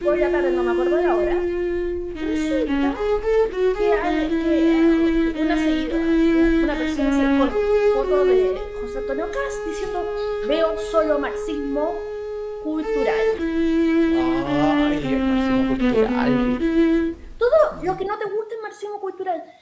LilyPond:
\new Staff \with { instrumentName = "viola" } { \time 4/4 \tempo 4 = 112 f'1 | dis'4 cis'8 gis'8 a'8 fis'8 gis'8 dis'8 | e'2 dis'4 e'4~ | e'8 dis'8 cis'4 gis'4 fis'4 |
gis'1~ | gis'1 | a'4 e'2 d'4 | c'4. b16 a16 b4 e'4 | }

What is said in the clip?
por la tarde, no me acuerdo de la hora, y resulta que, hay, que eh, una seguido, una persona se- con foto de José Antonio Cast diciendo veo solo marxismo cultural. Ay, el máximo cultural. Todo lo que no te gusta el marxismo cultural,